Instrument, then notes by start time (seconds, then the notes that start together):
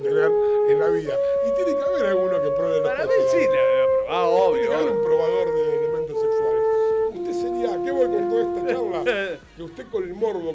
horn
0.00 G#4
1.04 C#5
3.05 C5
4.08 A#4
6.12 A4
7.14 F4